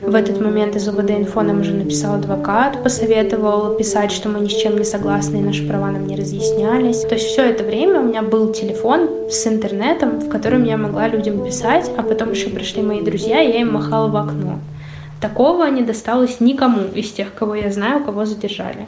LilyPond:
\new Staff \with { instrumentName = "tuba" } { \time 4/4 \tempo 4 = 132 g4 fis4 g8 fis8 e4 | d4 d'8 cis'8 b8 a8 g4 | a8 g8 fis4 a4 d4~ | d2 a2~ |
a1~ | a2 d'4 d4 | d'8 cis'8 b8 ais8 b8 a8 g8 fis8 | g8 e8 a4 d2 | }